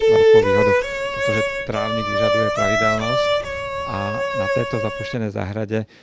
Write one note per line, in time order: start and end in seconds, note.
0.00 0.42 A4
0.42 0.81 B4
0.81 1.67 C#5
1.73 2.56 D5
2.56 2.98 E5
3.00 3.43 D5
3.43 5.14 C#5